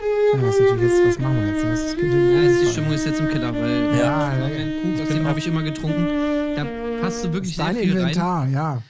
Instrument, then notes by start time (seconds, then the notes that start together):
viola
0.00 G#4
0.40 G4
0.77 F4
1.20 D#4
1.97 F4
2.75 D#4
3.52 D4
4.31 D#4
5.86 D4
6.62 A#3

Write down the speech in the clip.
Ja, ist natürlich jetzt, was machen wir jetzt? Ne? Das ist das Kind im Ja, jetzt die. Stimmung ist jetzt im Keller, weil Ja, das war ja, mein Krug, Ich aus dem habe ich immer getrunken. Da passte Das wirklich sehr dein viel rein. Inventar, ja.